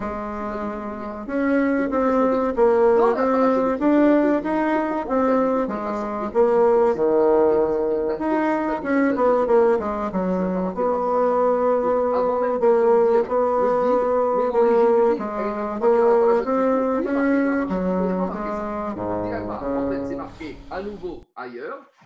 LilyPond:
\new Staff \with { instrumentName = "bassoon" } { \time 4/4 \tempo 4 = 95 gis2 cis'4 c'4 | ais4 c'4 d'4 dis'4 | c'4 gis4 ais4 dis4~ | dis4 dis'4 cis'8 b8 ais8 gis8 |
fis4 b2. | ais4 b2 ais4 | gis4 ais4 c'4 cis'4 | fis4 gis4 gis,4 cis4 | }